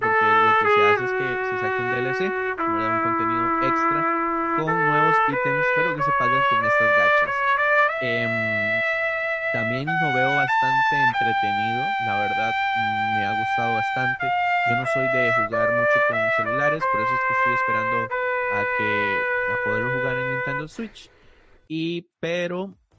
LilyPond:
\new Staff \with { instrumentName = "trumpet" } { \time 4/4 \tempo 4 = 93 a'4 gis'8 fis'2~ fis'8 | e'2.~ e'16 a'8.~ | a'16 b'4 cis''4 d''4 cis''8 d''16~ | d''16 e''2. fis''8.~ |
fis''16 a''4 g''2~ g''8.~ | g''2 f''4 e''4 | d''4 e''8 d''8 c''2 | b'1 | }